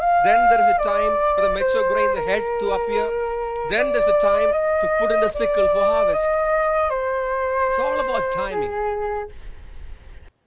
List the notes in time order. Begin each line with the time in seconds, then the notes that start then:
0.00 F5
0.78 D5
1.59 C5
2.15 A#4
3.76 D5
4.52 D#5
5.34 D5
6.12 D#5
6.89 C5
8.50 G#4